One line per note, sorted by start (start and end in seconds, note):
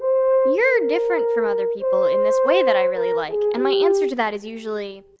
0.00 0.59 C5
0.61 1.80 A#4
1.80 2.95 C5
2.95 3.25 A#4
3.28 3.55 G#4
3.55 4.14 G4